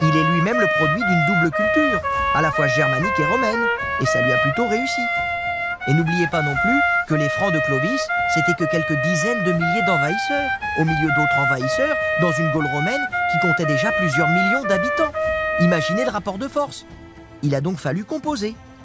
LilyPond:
\new Staff \with { instrumentName = "trumpet" } { \time 4/4 \tempo 4 = 119 cis''4 dis''4 f''4 dis''4 | cis''4 dis''4 c''4 ais'8 cis''8 | dis''4 f''2~ f''8 fis''8 | gis''8 fis''8 f''4 dis''2 |
f''4 dis''2 f''4 | g''4 gis''8 g''8 f''4 dis''4~ | dis''4 fis''4 f''4 dis''4 | f''4 d''4 dis''2 | }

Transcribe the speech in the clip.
Il est lui-même le produit d'une double culture, à la fois germanique et romaine, et ça lui a plutôt réussi. Et n'oubliez pas non plus que les Francs de Clovis, c'était que quelques dizaines de milliers d'envahisseurs, au milieu d'autres envahisseurs, dans une Gaule romaine qui comptait déjà plusieurs millions d'habitants. Imaginez le rapport de force. Il a donc fallu composer.